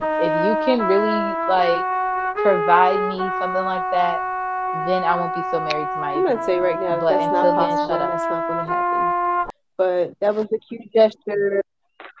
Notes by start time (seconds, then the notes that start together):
0.00 D#4
0.78 E4
1.58 F#4
2.35 G#4
3.18 F#4
6.34 E4
7.09 D4
7.91 E4
8.67 F4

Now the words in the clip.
If you can really like provide me something like that, then I won't be so married to my I'm gonna say right now that But that's until not then, shut possible up. that's not going to happen. But that was a cute gesture.